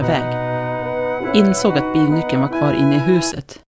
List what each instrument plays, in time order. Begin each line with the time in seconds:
0.00 tuba B2, trombone D#4, horn B4, trumpet F#5
0.82 tuba B3
1.23 tuba C#4, trombone E4
1.66 tuba D#4, trombone F#4
2.09 tuba B3, trombone D#4
2.49 trombone E4, tuba E4, trumpet G#5